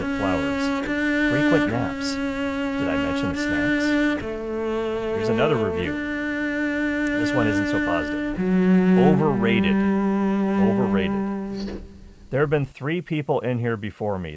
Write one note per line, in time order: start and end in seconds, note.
0.00 0.83 C#4
0.86 1.69 D4
1.70 3.34 C#4
3.34 4.17 D4
4.20 5.84 A3
5.84 8.34 D4
8.37 9.17 F#3
9.17 11.67 G3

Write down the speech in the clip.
of flowers. Frequent naps. Did I mention the snacks? All right, here's another review. This one isn't so positive. Overrated. Overrated. There have been three people in here before me.